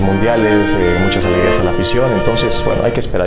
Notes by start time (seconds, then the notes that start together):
0.00 D#3 D#4 A#4 G5
0.40 D#4
0.79 D4 F4 F5
1.20 A3 C5 D#5
1.60 A#3 A#4 D5